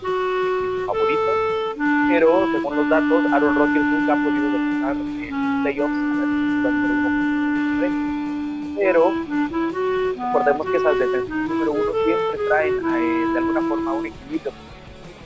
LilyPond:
\new Staff \with { instrumentName = "clarinet" } { \time 4/4 \tempo 4 = 136 fis'2 a'2 | d'4 e'4 d'2~ | d'1 | cis'4 d'2.~ |
d'1 | e'4 d'8 e'8 fis'4 b4 | fis'4. dis'8 e'8 gis'8 a'4 | gis'8 fis'8 e'2. | }